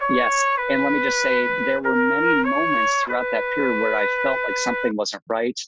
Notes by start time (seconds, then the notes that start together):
0.00 C#5
0.57 B4
1.84 A#4
2.44 C#5
3.08 B4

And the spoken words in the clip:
Yes. And let me just say, there were many moments throughout that period where I felt like something wasn't right.